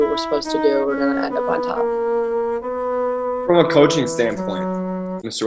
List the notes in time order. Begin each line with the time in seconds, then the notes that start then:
0.00 E4
0.44 D#4
0.86 C#4
1.29 B3
1.74 A#3
2.61 B3
3.52 E3
4.35 F#3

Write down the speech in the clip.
what we're supposed to do, we're going to end up on top. From a coaching standpoint, Mr.